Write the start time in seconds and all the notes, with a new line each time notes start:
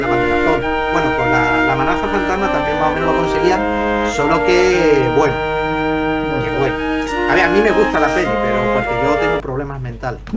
0.00 D4 F4 A#4 F5
0.60 D#4 G5
1.19 F5
1.75 G5
2.04 D4
2.36 C4 D4 D5
2.68 B3
2.95 C4 D#4 G4
3.24 A#3
3.54 G#3 C5 F5
4.13 A#3 D4 A#4
4.71 D#3 D#4 G5
6.47 D#4
6.78 G#5
7.07 D4 F4 A#5
7.33 G#5
7.65 C4 D#4 D#5
7.93 A#3 G5
8.24 G#3 C5 F5
8.84 A#3 A#4 D5
9.14 G#4